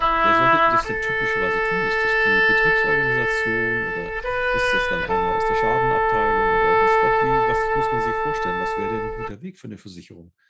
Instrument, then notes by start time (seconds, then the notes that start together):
oboe
0.00 E4
0.84 A4
4.24 B4
5.08 A4